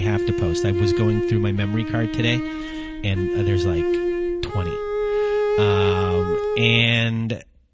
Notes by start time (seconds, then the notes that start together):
0.00 F4
1.55 D#4
3.14 F4
4.48 G#4